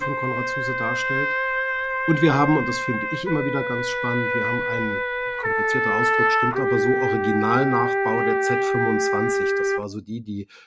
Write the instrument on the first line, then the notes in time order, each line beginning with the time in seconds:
trumpet
0.00 C5
3.25 B4
5.43 A4
6.55 G4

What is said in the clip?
von Konrad Zuse darstellt. Und wir haben, und das finde ich immer wieder ganz spannend, wir haben einen komplizierter Ausdruck, stimmt aber so, Originalnachbau der Z25. Das war so die, die